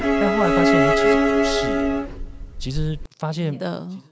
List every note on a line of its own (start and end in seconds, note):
0.00 2.04 C#4
0.00 2.06 C#4
0.00 2.05 G#4
0.00 2.03 E5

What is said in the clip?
但后来发现，诶，其实不是诶，其实发现你的